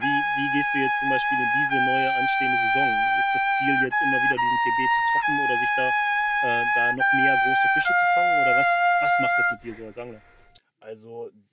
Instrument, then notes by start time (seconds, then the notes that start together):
trumpet
0.00 G#5
1.69 G5
3.90 G#5
4.36 A#5
5.22 G#5
6.98 G5
7.84 F5